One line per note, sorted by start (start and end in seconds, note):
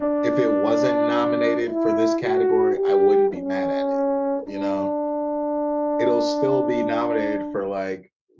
0.00 1.65 D4
1.66 2.21 E4
2.21 2.75 F#4
2.75 3.31 G4
3.34 4.45 C#4
4.46 7.79 D4